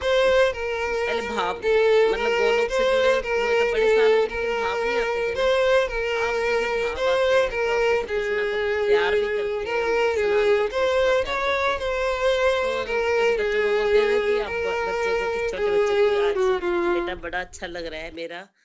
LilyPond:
\new Staff \with { instrumentName = "violin" } { \time 4/4 \tempo 4 = 112 c''4 ais'2 a'4 | ais'4 c''4 ais'4 a'4 | ais'2 c''4 ais'4~ | ais'4 c''4 ais'4 gis'4~ |
gis'2 ais'4 gis'4 | c''4 cis''4 c''2 | ais'4 gis'2 ais'4~ | ais'4 gis'4. fis'8 f'4 | }